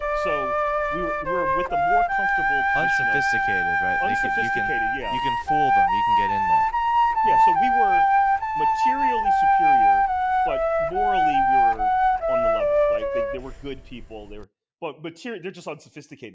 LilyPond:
\new Staff \with { instrumentName = "flute" } { \time 4/4 \tempo 4 = 143 d''2. c''4 | f''4 g''2.~ | g''1 | ais''4 g''4 ais''4 a''4 |
ais''4 a''4 g''2 | a''2 g''2 | fis''4 e''4 fis''4 g''4 | fis''4 e''4 d''4 cis''4 | }